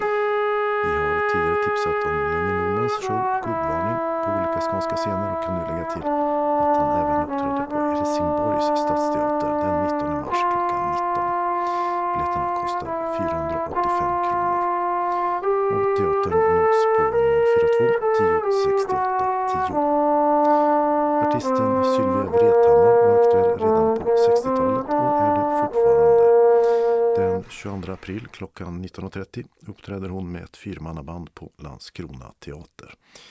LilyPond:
\new Staff \with { instrumentName = "trombone" } { \time 4/4 \tempo 4 = 70 gis'2.~ gis'8 fis'8 | e'2. d'4~ | d'8 cis'8 d'2. | f'2. e'4 |
f'2 g'4 a'4 | ais'4 a'8 g'8 fis'4 d'4~ | d'4 c'4 ais4. a8 | ais8 c'8 d'4 ais2 | }